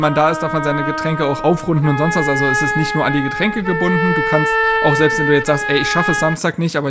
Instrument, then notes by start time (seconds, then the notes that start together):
oboe
0.00 D#4
1.81 G#4
3.63 A4
5.45 G#4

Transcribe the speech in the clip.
man da ist, darf man seine Getränke auch aufrunden und sonst was. Also es ist nicht nur an die Getränke gebunden. Du kannst auch, selbst wenn du jetzt sagst, ey, ich schaffe es Samstag nicht, aber